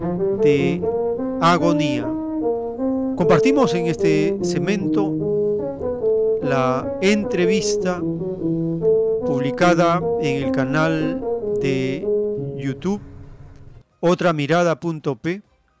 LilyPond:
\new Staff \with { instrumentName = "tuba" } { \time 4/4 \tempo 4 = 150 f8 g8 a8 f8 ais4 c'4 | d'4 dis'4 ais4 c'4 | a4 ais4 g4 f4 | dis4 gis4 cis'8 b8 a4 |
b4 cis'4 b8 a8 gis8 fis8 | e8 fis8 e4 a4 b4 | e4 ais4 c'4 cis'8 c'8 | ais8 gis8 fis4 gis4 cis4 | }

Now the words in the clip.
de agonía. Compartimos en este cemento la entrevista publicada en el canal de YouTube otra mirada.p.